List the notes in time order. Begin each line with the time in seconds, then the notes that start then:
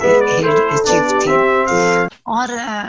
0.00 G#3 B3 B4 E5
0.20 D5
0.41 A3 E4 A4 C5
0.84 B3 D4 D5
1.06 G4
1.26 C4 E5
1.66 F3 A4 F5